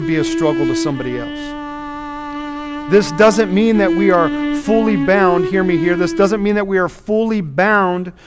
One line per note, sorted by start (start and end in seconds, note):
0.00 0.92 E4
0.94 3.70 D4
3.74 4.16 E4
4.16 4.62 D4
4.64 5.09 C#4
5.09 5.52 F#4
5.52 6.44 E4